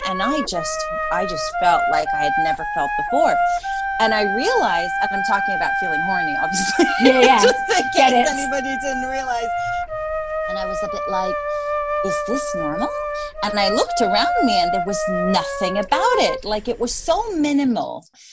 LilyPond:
\new Staff \with { instrumentName = "flute" } { \time 4/4 \tempo 4 = 117 cis''4 dis''2 f''4 | g''4 gis''4 f''4 g''4~ | g''1~ | g''1~ |
g''2~ g''16 f''4 dis''8.~ | dis''4~ dis''16 d''2~ d''8.~ | d''2 dis''4 f''4~ | f''4 dis''4 cis''4 c''4 | }